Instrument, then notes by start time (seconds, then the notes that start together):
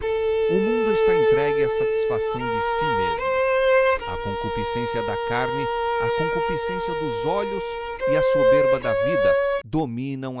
violin
0.01 A4
2.39 A#4
3.18 C5
3.99 A#4
8.00 C5
8.83 C#5